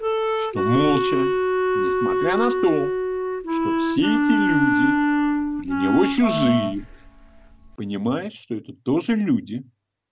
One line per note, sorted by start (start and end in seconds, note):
0.00 0.53 A4
0.53 3.42 F#4
3.44 3.99 E4
3.99 5.64 D4
5.65 6.18 C#4
6.18 6.73 A3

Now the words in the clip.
что молча, несмотря на то, что все эти люди для него чужие, понимает, что это тоже люди.